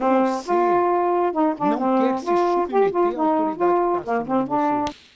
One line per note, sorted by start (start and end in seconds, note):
0.00 0.43 C4
0.45 1.32 F4
1.32 1.54 D#4
1.57 1.77 D4
1.77 2.22 C4
2.23 2.67 F4
2.70 2.90 G4
2.90 3.12 F4
3.14 3.56 D#4
3.56 4.01 F4
4.04 4.26 A#3
4.27 4.47 C4
4.47 4.92 D4